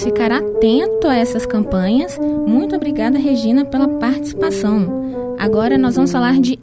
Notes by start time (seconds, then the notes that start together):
0.00 G#3
0.53 A3
1.08 B3
1.64 C#4
2.16 D4
3.24 C#4
3.77 D4
4.36 G3
4.86 C4
5.12 B3
5.42 A3
5.65 G3
5.93 F3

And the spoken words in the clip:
ficar atento a essas campanhas. Muito obrigada, Regina, pela participação. Agora nós vamos falar de